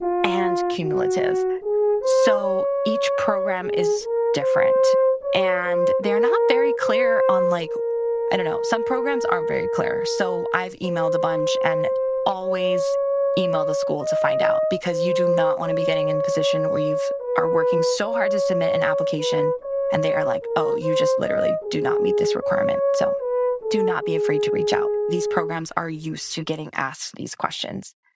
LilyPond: \new Staff \with { instrumentName = "horn" } { \time 4/4 \tempo 4 = 75 f'4 fis'4 gis'8 c''8 cis''4~ | cis''8 gis'8 ais'8 c''4 cis''8 c''8 ais'8~ | ais'8 c''4 ais'2~ ais'8~ | ais'4. c''2 cis''8~ |
cis''4. dis''4 c''4 cis''8~ | cis''4. b'4 cis''4. | b'8 cis''4 ais'8 c''8 dis''8 gis'4 | cis''4 b'8 a'8 gis'2 | }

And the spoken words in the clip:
and cumulative. So each program is different and they're not very clear on like, I don't know, some programs aren't very clear. So I've emailed a bunch and always email the school to find out because you do not want to be getting in a position where you've are working so hard to submit an application and they are like, oh, you just literally do not meet this requirement. So do not be afraid to reach out. These programs are used to getting asked these questions.